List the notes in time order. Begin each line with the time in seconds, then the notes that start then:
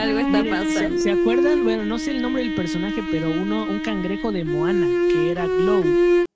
0.00 C#4
0.45 D#4
0.89 F4
1.78 D#4
4.46 F4
5.37 F#4
5.82 F4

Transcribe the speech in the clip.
Algo está Miren, ¿se, pasando. se acuerdan? Bueno, no sé el nombre del personaje, pero uno, un cangrejo de Moana, que era Glow.